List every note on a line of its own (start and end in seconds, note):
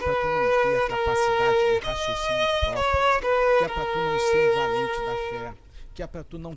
0.00 0.89 B4
0.89 1.81 A#4
1.83 2.75 D#5
2.75 3.21 C#5
3.22 3.67 B4
3.67 5.52 A#4